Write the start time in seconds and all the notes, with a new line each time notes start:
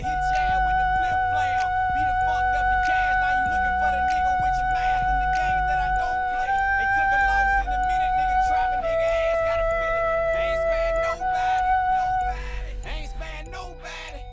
0.00 F#5
6.45 G5
7.64 F#5
8.81 E5
11.17 F#5